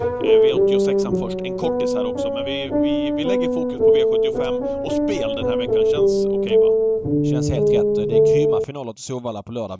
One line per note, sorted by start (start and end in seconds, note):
0.00 0.25 B3
0.25 0.52 A3
0.53 1.07 G3
1.10 1.61 F#3
1.61 2.14 B3
2.14 2.69 C#4
2.71 3.23 D4
3.23 3.77 B3
3.79 4.33 A3
4.34 4.60 B3
4.60 4.87 C#4
4.87 5.13 D4
5.13 5.40 C#4
5.40 5.67 B3
5.68 5.95 A3
5.95 6.48 G3
6.48 7.02 A3
7.04 7.54 D3
7.54 8.08 G#3
8.10 8.64 A3